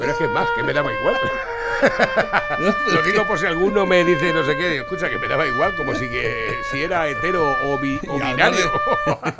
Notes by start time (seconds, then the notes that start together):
0.00 A#4
0.72 C5
1.45 A#4
1.84 C5
2.19 D5
3.67 C5
4.77 D5
6.23 C#5
6.92 D5
8.06 C#5
8.40 D5